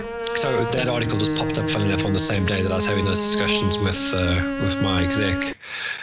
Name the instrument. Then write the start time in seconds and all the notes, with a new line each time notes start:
cello
0.00 A#3
0.76 D#3
2.36 G#3
3.93 C#4